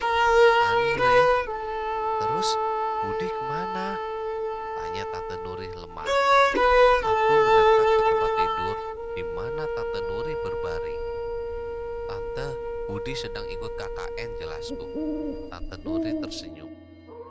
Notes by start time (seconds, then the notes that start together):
0.00 A#4
0.98 B4
1.46 A4
6.06 C#5
6.56 B4
7.02 A4
8.95 A#4